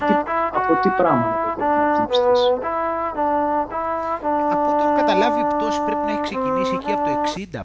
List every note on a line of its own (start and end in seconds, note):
0.00 0.25 D4
0.26 0.53 E4
0.54 1.05 F#4
1.05 1.57 E4
1.59 2.08 D4
2.08 2.61 B3
2.62 3.14 E4
3.14 3.67 D4
3.70 4.21 E4
4.21 6.32 D4
6.32 6.82 C4
6.82 7.35 D4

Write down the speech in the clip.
τι, από τι πράγμα, ρε παιδί μου, να πνευστείς; Από ό,τι έχω καταλάβει η πτώση πρέπει να έχει ξεκινήσει εκεί από το 60